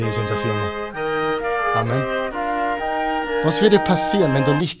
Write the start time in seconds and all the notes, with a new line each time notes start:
0.01 G#3 G#4 C5 D#5
0.92 D#3 A#4 D#5 G5
1.39 A#3 D5 F5
1.63 G#4
1.84 C4 G4 C5 D#5
2.30 D4 F4 A#4 F5
2.78 D#4 G5
3.23 A#3 D4 G#5
3.73 D#4 G5
4.18 C4 C5 G#5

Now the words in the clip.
ist in der Firma. Amen. Was würde passieren, wenn du nicht